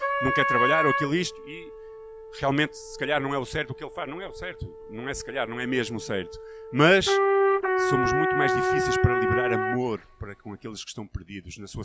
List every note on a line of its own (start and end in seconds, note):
0.00 1.06 C#5
1.06 7.06 A4
7.06 7.61 G4
7.63 9.81 F#4